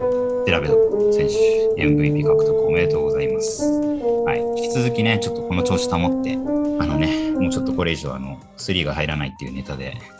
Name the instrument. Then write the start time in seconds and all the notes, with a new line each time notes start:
tuba
0.00 B3
0.67 A3
0.91 G#3
1.33 A3
1.80 D3
2.22 A3
3.58 D4
4.00 A#3
5.56 B3
6.00 C4
6.45 D4
6.91 D#4
7.34 C4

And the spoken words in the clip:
デラベドバ選手 MVP 獲得おめでとうございます。はい。引き続きね、ちょっとこの調子保って、あのね、もうちょっとこれ以上あの、3が入らないっていうネタで